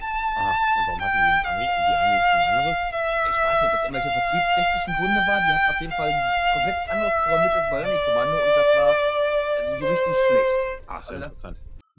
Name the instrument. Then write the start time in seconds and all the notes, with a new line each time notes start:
violin
0.00 A5
0.99 G5
1.44 F5
2.92 E5
3.93 F5
4.87 G5
5.90 F5
6.87 E5
7.83 D5
9.80 C5